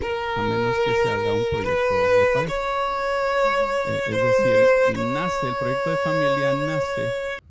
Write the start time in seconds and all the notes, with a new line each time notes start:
0.01 A#4
1.64 B4
2.48 C#5
4.12 C5
4.95 C#5